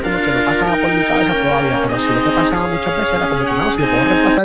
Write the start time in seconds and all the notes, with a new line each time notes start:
0.00 D4 F4 A#4 F5
0.66 D#4 G5
1.29 A#3 C#4
1.88 C4 D#4 G#4 D#5
2.53 C#4 F5
3.45 F#5
3.77 C4 D#4 G#5